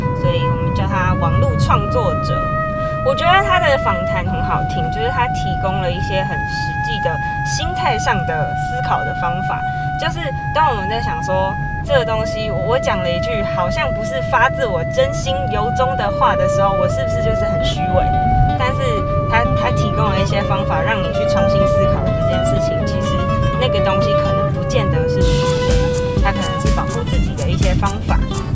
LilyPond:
\new Staff \with { instrumentName = "flute" } { \time 4/4 \tempo 4 = 71 b'4 cis''4 dis''2 | e''4 fis''2 gis''4~ | gis''4 fis''2. | gis''2 e''2~ |
e''2 fis''4 d''4 | e''4 fis''4 d''2 | cis''4 d''4 e''4 cis''4 | d''4 cis''8 b'4. cis''4 | }